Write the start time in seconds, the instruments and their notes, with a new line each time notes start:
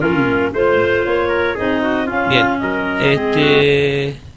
0.00 tuba A#3, clarinet C#4 A#4, trumpet F4
0.53 tuba A3, clarinet F4 C5, trumpet C5
1.04 tuba A#3, clarinet C#5
1.28 trumpet A#4
1.54 tuba C4, clarinet D#4 D#5, trumpet G#4
1.82 trumpet F#4
2.05 clarinet C#4 F5, tuba C#4, trumpet F4
2.59 tuba F#3, trumpet A#4, clarinet D#5
3.13 tuba G#3, clarinet C4, trumpet G#4
3.41 trumpet F#4